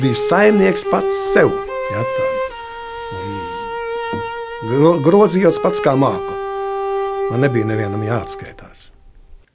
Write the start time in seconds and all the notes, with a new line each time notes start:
0.00 G#4
0.84 G4
1.67 C5
2.49 A#4
5.47 G#4
5.91 G4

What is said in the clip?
biju saimnieks pats sev. Ja, grozījos pats kā māku. Man nebija nevienam jāatskaitās.